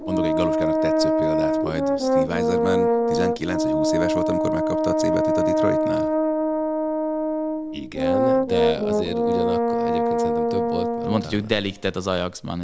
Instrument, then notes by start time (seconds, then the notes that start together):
horn
0.00 D#4
1.71 C#4
1.98 C4
2.26 A#3
3.39 D#4
7.94 C4
8.47 A#3
8.77 G#3
9.04 A#3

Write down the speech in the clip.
Mondok egy Galuskának tetsző példát, majd Steve Eiserman 19 vagy 20 éves volt, amikor megkapta a C betűt a Detroitnál. Igen, de azért ugyanakkor egyébként szerintem több volt. Mert Mondhatjuk deliktet az Ajaxban.